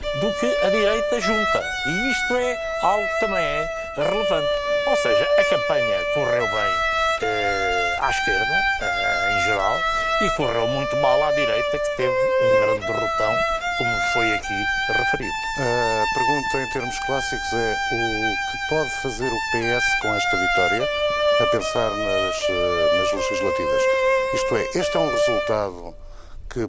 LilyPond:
\new Staff \with { instrumentName = "violin" } { \time 4/4 \tempo 4 = 75 d''4. e''8 fis''4 e''4~ | e''4 d''2. | e''4 f''4 g''4 f''4 | e''4 d''2 c''4 |
e''4 f''4 g''4 a''4~ | a''4 g''2. | a''8 g''8 f''4 d''4 dis''4 | d''4 c''2 d''4 | }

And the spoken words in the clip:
do que a direita junta. E isto é algo que também é relevante. Ou seja, a campanha correu bem eh, à esquerda, eh, em geral, e correu muito mal à direita, que teve um grande derrotão, como foi aqui referido. A pergunta em termos clássicos é o que pode fazer o PS com esta vitória, a pensar nas, eh, nas legislativas? Isto é, este é um resultado que